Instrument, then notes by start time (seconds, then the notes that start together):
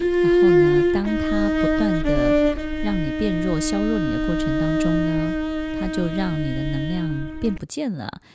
viola
0.00 F4
1.05 D#4
2.04 D4
2.56 D#4